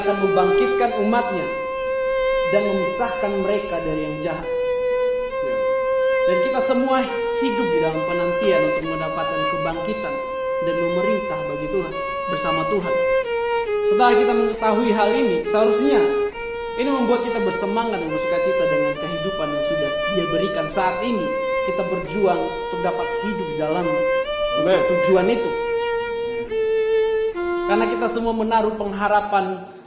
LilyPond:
\new Staff \with { instrumentName = "violin" } { \time 4/4 \tempo 4 = 68 g'4 c''2.~ | c''4 b'4 c''2 | ais'4 c''4 cis''4 c''4~ | c''4. cis''4 c''8 ais'8 gis'8~ |
gis'8 ais'4 gis'4 ais'4.~ | ais'8 c''4 d''2 c''8~ | c''4 ais'2 c''8 d''8 | c''8 ais'4. a'4 f'4 | }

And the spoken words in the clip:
akan membangkitkan umatnya dan memisahkan mereka dari yang jahat. Ya. Dan kita semua hidup di dalam penantian untuk mendapatkan kebangkitan dan memerintah bagi Tuhan bersama Tuhan. Setelah kita mengetahui hal ini, seharusnya ini membuat kita bersemangat dan bersuka cita dengan kehidupan yang sudah Dia berikan saat ini. Kita berjuang untuk dapat hidup di dalamnya. Untuk tujuan itu. Karena kita semua menaruh pengharapan